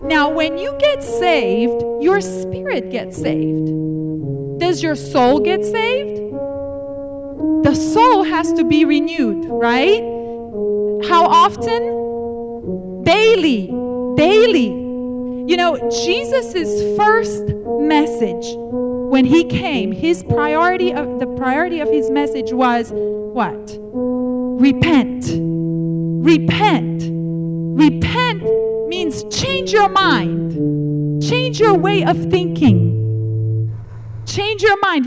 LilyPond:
\new Staff \with { instrumentName = "tuba" } { \time 4/4 \tempo 4 = 57 cis'4 ais4 fis4 dis4 | cis4 gis4 cis'4 dis'4 | e'4 ais4 gis4 ais4 | fis4 b2 ais8. gis16~ |
gis8. ais4 b4 fis8 ais8 b16~ | b8. a4 gis4 b4~ b16 | e2. a8 gis8 | fis8 e8 d4 e4 a,4 | }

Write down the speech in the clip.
Now, when you get saved, your spirit gets saved. Does your soul get saved? The soul has to be renewed, right? How often? Daily. Daily. You know, Jesus' first message when he came, his priority of the priority of his message was what? Repent. Repent. Repent means change your mind. Change your way of thinking. Change your mind.